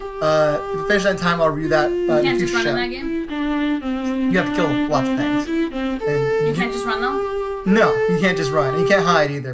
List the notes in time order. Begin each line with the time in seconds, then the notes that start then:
0.00 G4
1.63 F4
3.00 E4
3.29 D4
3.81 C4
4.36 D4
4.90 C4
5.17 D4
5.47 E4
5.71 C4
6.00 A4
6.56 G4
7.66 A4
8.21 G4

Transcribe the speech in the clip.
Uh, if I finish that in time, I'll review that. Uh, You can't just run in that game. You have to kill lots of things, and You can't just run though. no, you can't just run. And you can't hide either.